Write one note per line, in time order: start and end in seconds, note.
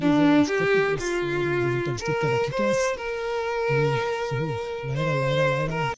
0.00 0.47 D4
0.47 0.97 G4
0.99 1.98 F4
2.00 2.49 A#4
2.51 2.96 C5
2.96 4.94 A#4
4.94 5.69 C5
5.70 5.94 A#4